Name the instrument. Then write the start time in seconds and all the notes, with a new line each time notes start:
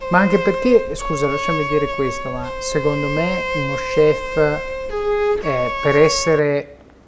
viola
0.00 C5
0.98 C#5
2.43 C5
4.89 G#4
5.43 C#5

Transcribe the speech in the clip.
Ma anche perché, scusa, lasciami dire questo, ma secondo me uno chef eh, per essere